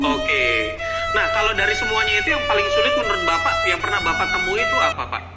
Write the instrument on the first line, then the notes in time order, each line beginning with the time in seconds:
violin
0.01 D#5
0.78 E5
1.54 F#5
2.28 D5
3.02 E5
3.80 F#5
4.56 E5